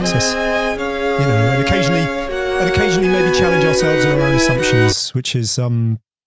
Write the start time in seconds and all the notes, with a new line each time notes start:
0.00 C4 G#4 D#5 G#5
0.76 C#4 C#5 F5
2.28 A#3 F#4 F#5
3.02 B3 B4 G#5
3.45 C#4
3.78 D#4 F#5
4.16 E4 G#5
4.56 D#4 F#4 F#5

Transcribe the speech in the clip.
access, you know, and occasionally and occasionally maybe challenge ourselves and our own assumptions, which is um